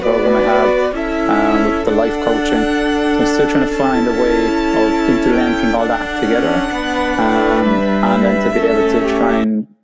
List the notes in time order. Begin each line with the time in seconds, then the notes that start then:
0.00 B3 F#4 B4 D5
0.92 C#4 E4 A4 E5
1.86 D4 F#5
3.71 C#4 A5
3.92 E4
5.32 G5
5.78 D4 F#5
6.23 C#4
6.71 B3 B4
7.17 A3
7.64 G3 E5
8.52 A3 C#4 A4
9.02 G4